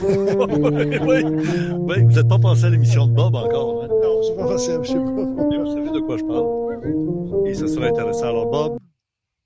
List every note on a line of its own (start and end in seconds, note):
0.00 0.49 G3
0.49 0.97 D3
0.98 1.46 D#3
1.46 1.94 F3
1.94 3.41 A#2
3.41 3.88 A#3
3.88 4.37 A3
4.39 4.87 B3
4.87 5.36 C4
5.37 5.85 D4
5.85 6.33 D#4
6.33 6.82 A#3
6.84 7.06 D#3
7.06 7.31 F3
7.31 7.55 G3
7.56 7.81 D#3
7.82 8.78 A#3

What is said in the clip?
oui, oui, vous n'êtes pas passé à l'émission de Bob encore. Hein? Non, je suis pas passé à chez Bob. Mais vous savez de quoi je parle. Oui, oui, tout à fait. Et ça serait intéressant. Alors, Bob,